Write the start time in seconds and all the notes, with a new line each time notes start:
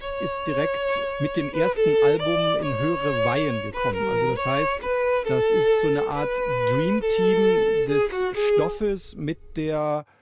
0.00 C#5
1.53 B4
1.75 A4
2.19 D5
2.62 C#5
3.73 B4
3.93 A#4
4.36 C#5
4.82 B4
5.24 A4
6.15 B4
7.01 A4
7.88 G#4
8.11 F#4
8.35 G#4